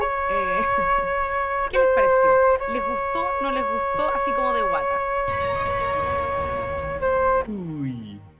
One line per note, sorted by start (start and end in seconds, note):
0.00 1.69 C#5
1.74 2.58 C5
2.59 7.01 C#5
7.01 7.43 C5